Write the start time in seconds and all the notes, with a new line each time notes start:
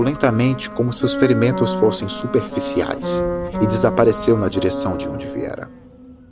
0.00 G#3
1.00 C#4
1.49 F#3
1.99 G#3
2.49 C#3
3.01 F3
3.52 F#3
4.02 G#3
4.51 C#3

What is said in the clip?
lentamente como se os ferimentos fossem superficiais e desapareceu na direção de onde viera.